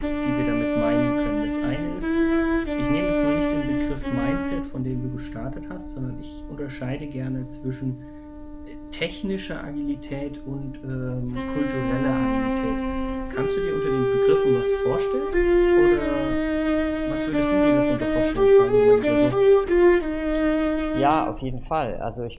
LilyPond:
\new Staff \with { instrumentName = "viola" } { \time 4/4 \tempo 4 = 90 d'2. e'4 | d'2 cis'4 d'4~ | d'1~ | d'1~ |
d'4 c'2. | g'2. f'4 | dis'2 d'4 dis'8 g'8 | gis'8 d'8 g'8 f'8 dis'2 | }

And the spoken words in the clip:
die wir damit meinen können. Das eine ist, ich nehme jetzt mal nicht den Begriff Mindset, von dem du gestartet hast, sondern ich unterscheide gerne zwischen technische Agilität und ähm, kulturelle Agilität. Kannst du dir unter den Begriffen was vorstellen oder was würdest du dir darunter vorstellen? Fragen wir mal lieber so. Ja, auf jeden Fall. Also ich